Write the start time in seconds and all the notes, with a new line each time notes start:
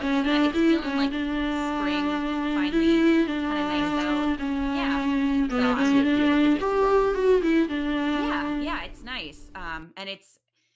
0.00 C#4
0.24 D4
0.53 E4
0.83 C#4
1.11 D4
2.72 E4
3.27 D4
4.39 C#4
5.49 B3
5.76 C#4
6.03 D4
6.60 G4
7.14 F#4
7.42 E4
7.68 D4